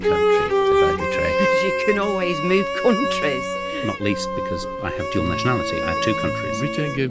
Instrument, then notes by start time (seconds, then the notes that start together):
violin
0.02 G#4
0.49 G4
0.99 C5
2.02 C#5
3.99 C5
4.98 C#5